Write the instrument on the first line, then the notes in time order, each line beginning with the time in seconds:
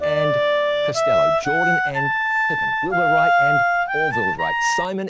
clarinet
0.00 D5
0.94 E5
1.43 F#5
1.93 A5
2.90 F5
3.87 G5
4.11 A5
4.37 A#5